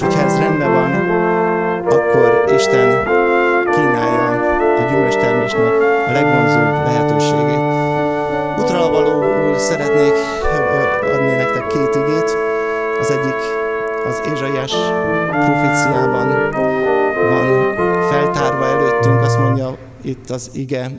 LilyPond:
<<
  \new Staff \with { instrumentName = "trumpet" } { \time 4/4 \tempo 4 = 98 c''2. d''4 | e''4 f''4 d''8 cis''8 d''8 e''8~ | e''4. f''4. fis''4~ | fis''2. e''4~ |
e''4 d''4 e''4 cis''4~ | cis''1 | d''4 f''4 ais'4 dis''4~ | dis''2 d''2 | }
  \new Staff \with { instrumentName = "horn" } { \time 4/4 g'4 f'2. | g'4 f'4. e'8 f'4 | ais'4 a'2.~ | a'2 b'2 |
a'4 b'2 a'4~ | a'1~ | a'2 ais'8 a'8 g'4 | f'8 g'8 a'4 ais'2 | }
  \new Staff \with { instrumentName = "trombone" } { \time 4/4 g4 a8 g16 a4~ a16 ais4~ | ais4 c'4 d'2~ | d'4 cis'4 d'2~ | d'1 |
cis'4 fis'4 e'2~ | e'1 | a4 d'2 dis'8 d'8 | c'4 f'2. | }
  \new Staff \with { instrumentName = "tuba" } { \time 4/4 e4 f2 ais8 a8 | g4 a4 ais4. a8 | g4 a4 d2~ | d4 d'8 cis'8 b8 a8 g4 |
a2 gis4 a4~ | a1 | f8 e8 d4 g4 c'8 ais8 | a8 g8 f4 ais4 ais,4 | }
>>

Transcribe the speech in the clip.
hogyha ez rendben van, akkor Isten kínálja a gyümölcstermésnek a legvonzóbb lehetőségét. Útra valóul szeretnék adni nektek két igét. Az egyik az Ézsaiás proféciában van feltárva előttünk, azt mondja itt az ige